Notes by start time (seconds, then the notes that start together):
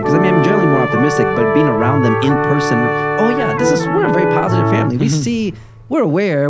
0.00 D3 A3 F#4 D5
0.88 F#3 F#4 A4
1.16 G3
1.35 A3 E4
1.79 A2 C#5
2.03 G4
2.24 D3 F#4 D5
3.36 C#5
3.57 E3 B3 B4
3.79 C#4 A4
4.01 D4 G#4 B4
4.45 A2 C#4 E4 A4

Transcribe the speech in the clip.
Because I mean, I'm generally more optimistic, but being around them in person, oh yeah, this is we're a very positive family. We Mm-hmm. see, we're aware.